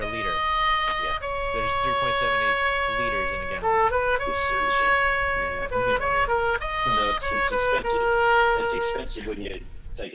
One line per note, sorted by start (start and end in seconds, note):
0.00 1.20 D#5
1.21 3.61 C#5
3.62 3.90 A4
3.90 4.18 B4
4.18 5.68 C#5
5.71 5.99 B4
5.99 6.28 C#5
6.28 6.58 A#4
6.60 7.20 D#5
7.21 7.51 C#5
7.51 7.81 B4
7.83 9.03 A#4